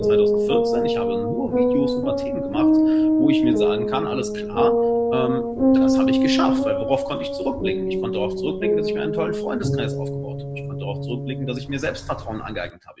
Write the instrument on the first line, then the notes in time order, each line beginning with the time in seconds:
tuba
0.00 G#3
0.49 A#3
1.52 B3
2.02 C#4
2.53 D#4
3.52 G#3
4.55 A#3
5.58 C4
6.56 C#4
7.61 F#3
8.60 G#3
9.63 C#3